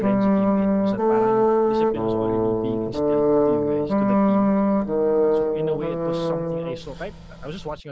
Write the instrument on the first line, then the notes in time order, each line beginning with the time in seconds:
bassoon
0.00 G3
0.96 A3
1.92 A2
2.92 D3
3.88 G3
4.85 D#3
5.78 E3